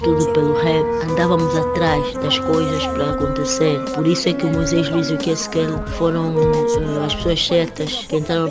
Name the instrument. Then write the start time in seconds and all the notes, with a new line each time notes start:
bassoon
0.00 A#3
1.06 B3
2.13 C4
4.24 C#4
5.25 G#3
6.33 A#3
6.81 G#3